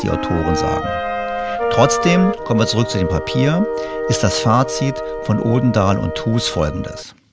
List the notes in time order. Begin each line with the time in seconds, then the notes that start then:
0.00 D#4 G#5
0.06 C4 D#5
0.42 A#3 G5
0.80 G#3 C5 F5
1.57 A#3 A#4 D5
2.00 G#4
2.35 D#3 G4 A#4 D#5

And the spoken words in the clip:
die Autoren sagen. Trotzdem, kommen wir zurück zu dem Papier, ist das Fazit von Odendahl und Thus folgendes.